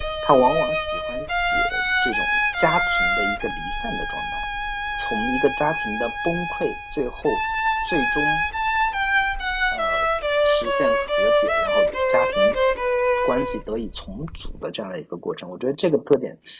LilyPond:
\new Staff \with { instrumentName = "violin" } { \time 4/4 \tempo 4 = 141 dis''2. f''4 | fis''4 gis''4 f''2 | gis''1~ | gis''1~ |
gis''4 a''4. gis''4. | a''4 g''4 fis''4 e''4 | d''4 cis''4 d''4 e''8 d''8 | c''4 d''8 c''8 b'2 | }